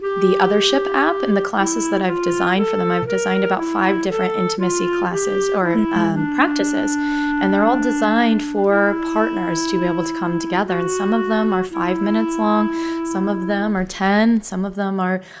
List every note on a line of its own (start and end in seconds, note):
0.00 1.53 G4
1.55 2.05 E4
2.05 2.56 F4
2.56 3.06 A4
3.06 3.56 A#4
3.56 4.07 E4
4.08 4.58 A4
4.58 5.08 F4
5.10 5.61 G4
5.61 6.12 E4
6.12 8.66 D4
8.68 10.65 E4
10.65 11.67 F#4
11.70 13.73 E4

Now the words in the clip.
the Othership app and the classes that I've designed for them. I've designed about five different intimacy classes or mm-hmm. um, practices, and they're all designed for partners to be able to come together. And some of them are five minutes long, some of them are 10, some of them are,